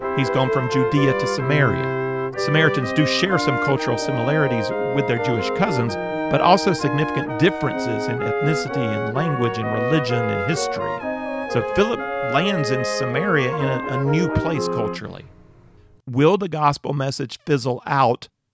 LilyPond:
<<
  \new Staff \with { instrumentName = "trumpet" } { \time 4/4 \tempo 4 = 128 c''2 d''4 c''4~ | c''4 d''4 dis''4 f''4 | g''2 f''2~ | f''8 g''2 gis''4 fis''8~ |
fis''4. f''4 fis''4 cis''8~ | cis''8 dis''4 f''4 fis''8 ais''8 gis''8~ | gis''4. f''4 dis''4. | cis''4 c''4 ais'4 gis'4 | }
  \new Staff \with { instrumentName = "horn" } { \time 4/4 g'4 a'4 b'4 g'4~ | g'4 b'4 c''4 ais'4~ | ais'4 c''2 ais'4~ | ais'1~ |
ais'8 gis'2 cis''4 b'8 | ais'8 b'2 cis''4 dis''8 | cis''8 c''4 cis''4. c''4 | ais'4. gis'4 g'8 gis'4 | }
  \new Staff \with { instrumentName = "trombone" } { \time 4/4 e'4. f'4. e'4~ | e'4 g'2 f'4 | dis'2. d'8 c'8 | d'8 dis'2 f'4 dis'8~ |
dis'4. gis'4 cis'4 fis'8~ | fis'4. gis'4 fis'8 f'8 dis'8~ | dis'8 gis'2.~ gis'8~ | gis'8 g'16 f'16 dis'8 f'8 ais8 dis'16 cis'16 c'4 | }
  \new Staff \with { instrumentName = "tuba" } { \time 4/4 c'8 b8 a4 g4 c4~ | c4 g4 c'4 d'4 | dis'8 d'8 c'8 ais8 gis4 ais8 gis8 | g8 f8 dis8 dis'4 d'4 dis'8~ |
dis'8 c'4 cis'8 b8 ais8 gis8 fis8~ | fis8 b4 ais8 gis8 ais4 c'8~ | c'8 ais8 gis8 cis'4 gis4. | ais4 c'8 cis'8 dis'4 f4 | }
>>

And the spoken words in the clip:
He's gone from Judea to Samaria. Samaritans do share some cultural similarities with their Jewish cousins, but also significant differences in ethnicity and language and religion and history. So Philip lands in Samaria in a, a new place culturally. Will the gospel message fizzle out